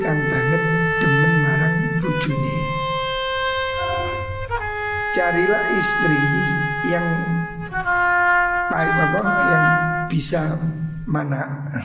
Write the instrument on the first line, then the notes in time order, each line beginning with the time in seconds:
oboe
0.00 A4
2.02 B4
2.29 C5
4.49 A#4
4.59 G#4
7.71 F#4
7.83 F4
8.75 G4
9.23 F4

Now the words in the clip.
kang banget demen marang bujune. Carilah istri yang baik apa yang bisa mana